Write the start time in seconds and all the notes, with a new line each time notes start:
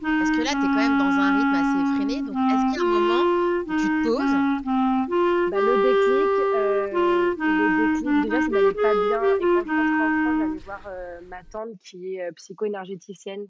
0.00 D#4
0.49 C#4
2.31 C4
2.76 F4
3.65 D#4
4.15 C#4
4.63 C4
5.07 F4
5.51 G4
6.91 F4
7.36 D#4
8.02 D4
8.26 D#4
8.49 G4
8.74 G#4
9.19 G4
9.39 F4
9.65 D#4